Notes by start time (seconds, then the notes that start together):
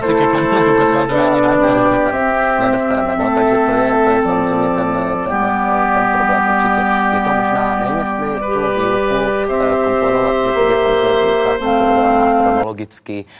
0.00 A3 E4 A4 C5
1.08 B3 D4 D5
1.61 G4
2.11 C4 E5
3.18 A3 A4
4.23 F3 D5
5.27 G3 B3 G4
8.41 G4 B4
9.47 C4 C5 E5
10.54 A#3
11.60 A3 C4 F5